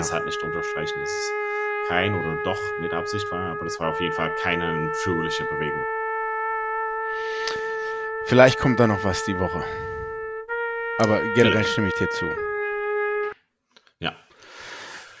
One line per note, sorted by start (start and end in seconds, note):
0.00 3.81 G#4
3.82 10.48 A4
10.48 12.36 A#4
12.36 13.32 G#4